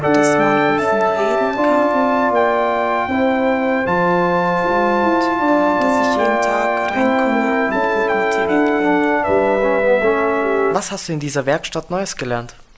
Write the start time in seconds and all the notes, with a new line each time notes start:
0.00 D4 A4 D5 F#5
0.39 G5
0.78 C#4 E5 A5
1.16 G4
1.55 D4 F4 D5
1.93 C4
2.30 A#3 G5
3.07 C4 E4 C5
3.85 F3 F4 A5
4.63 F4
5.02 E4
5.39 D4 D5
5.79 C4
6.17 A#3 G5
6.93 C4 E4 C5
7.32 A#4
7.71 C#4 A4 A5
8.08 G5
8.48 D4 F#5
8.83 D4
9.23 G3 B4 E5
9.62 C#4
9.81 B3
10.00 A3 C#4 A4
10.42 G4